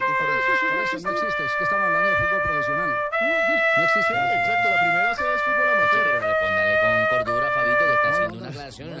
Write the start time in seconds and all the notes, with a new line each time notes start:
0.00 C5
1.04 D5
3.11 E5
4.12 F5
5.17 D5
6.21 D#5
7.26 D5